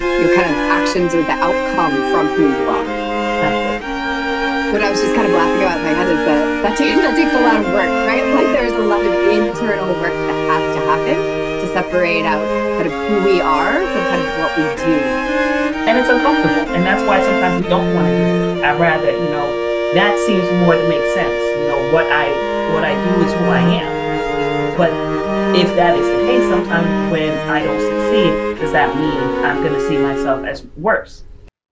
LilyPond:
<<
  \new Staff \with { instrumentName = "violin" } { \time 4/4 \tempo 4 = 63 gis''4 g''2 f''4 | g''4 gis''2 g''4 | f''8 dis''8 d''4 dis''2~ | dis''4. f''4 g''4 gis''8~ |
gis''8 g''4 f''4 dis''4 d''8~ | d''1 | dis''4 f''4 dis''4 d''4 | dis''4 c''4 ais'4 gis'4 | }
  \new Staff \with { instrumentName = "violin" } { \time 4/4 c''8 b'8 c''4 g'4 c''4 | ais'4 gis'4 ais'2 | c''4 ais'2.~ | ais'8 c''4 cis''2 c''8~ |
c''8 ais'4 c''4 a'4 ais'8~ | ais'1~ | ais'1~ | ais'4 gis'4 fis'2 | }
  \new Staff \with { instrumentName = "viola" } { \time 4/4 f'8 d'8 dis'2. | cis'4 dis'4 ais4 dis'8 d'8 | c'4 f'4 g'2~ | g'8 gis'2 ais'4 dis'8~ |
dis'4 d'8 c'4 f'4.~ | f'1 | g'4 gis'4 g'4 f'4 | dis'2 cis'2 | }
  \new Staff \with { instrumentName = "cello" } { \time 4/4 f'4 c'4. ais8 gis4 | ais4 c'4 d'4 dis'4 | a4 ais4 dis2~ | dis8 gis4 cis'4 c'8 ais8 c'8 |
d'8 dis'4 a4 f4 ais8~ | ais2.~ ais8 gis8 | g8 f8 dis8 d8 dis8 g8 ais8 gis8 | g8 dis8 gis4 ais8 b8 cis'4 | }
>>